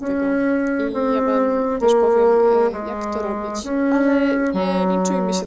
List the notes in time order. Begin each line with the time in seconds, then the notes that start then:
0.00 C#4
0.93 C4
1.80 A#3
2.72 G#3
3.63 C#4
4.53 F#3